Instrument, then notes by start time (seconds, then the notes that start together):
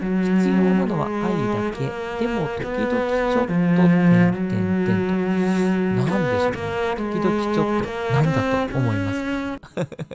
cello
0.00 F#3
0.87 G#3
1.73 A#3
2.62 B3
3.48 F3
4.33 F#3
6.09 B3
6.54 A#3
6.96 G#3
7.83 A#3
8.24 C4
8.71 C#4